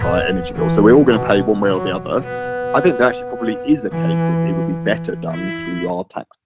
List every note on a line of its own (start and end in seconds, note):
0.00 0.56 B3
0.56 1.12 E3
1.13 1.67 B2
1.67 2.23 F#3
2.23 3.92 B3
3.92 5.32 E3
5.33 5.89 E4